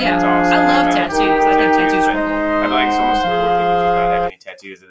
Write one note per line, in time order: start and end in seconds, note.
0.00 1.08 F3
0.00 1.09 D4
0.00 1.07 G#4
0.00 1.07 F5
1.07 2.12 D#3
1.07 3.24 D#4
1.07 2.14 G4
1.07 2.14 G5
2.12 3.19 G#3
2.12 4.29 C5
2.12 2.68 D#5
2.70 3.23 F#5
3.23 4.30 F3
3.23 4.30 G#4
3.23 4.30 F5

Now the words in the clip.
Yeah, it's awesome. I love Like, seeing tattoos. cool I think tattoos are cool. I feel like it's almost a cooler thing to just not have any tattoos at